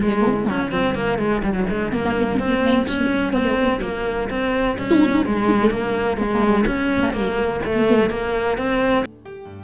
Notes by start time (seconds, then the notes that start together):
0.01 G#3
0.49 C#4
0.71 C4
0.95 A#3
1.18 G#3
1.43 G3
1.53 F#3
1.69 G#3
1.92 A#3
2.38 C4
2.87 C#4
3.32 C4
3.81 A#3
4.29 C4
4.78 C#4
5.25 G#3
5.70 A#3
6.17 G#3
6.66 C#4
7.12 A#3
7.65 A3
8.10 A#3
8.57 C4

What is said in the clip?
revoltado. Mas Davi simplesmente escolheu viver tudo que Deus separou para ele viver.